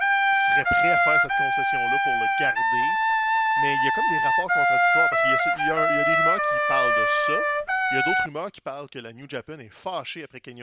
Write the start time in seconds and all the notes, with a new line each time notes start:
0.00 G5
0.64 F5
1.28 G5
2.55 A5
4.48 F5
5.11 E5
5.39 F5
5.58 G5
5.75 E5
6.37 D5
7.67 F#5